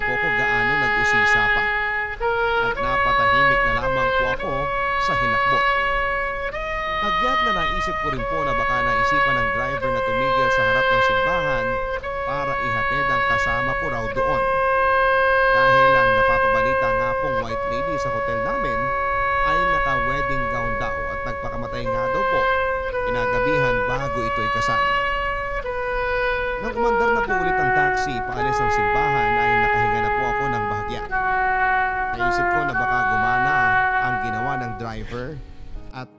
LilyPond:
\new Staff \with { instrumentName = "oboe" } { \time 4/4 \tempo 4 = 55 gis'2 ais'8 cis''4 c''8 | cis''2 dis''4. cis''8~ | cis''4 c''2 cis''4~ | cis''4 c''2. |
cis''1 | c''4 b'4 cis''4. b'8~ | b'8 ais'8 fis'4 gis'2~ | gis'8 fis'4 f'8 fis'2 | }